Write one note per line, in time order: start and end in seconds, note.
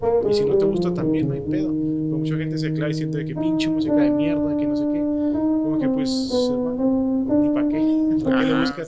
0.02 0.23 A#3
0.23 0.47 G#3
0.49 0.73 G3
0.73 0.98 F3
0.98 1.21 D#3
1.21 1.44 C#3
1.44 3.36 D#3
3.36 3.84 D#4
3.88 5.33 D4
5.33 5.80 D#4
5.80 6.28 C4
6.30 6.78 B3
6.78 7.26 C4
7.28 7.72 D4
7.72 8.20 D#4
8.25 8.71 C4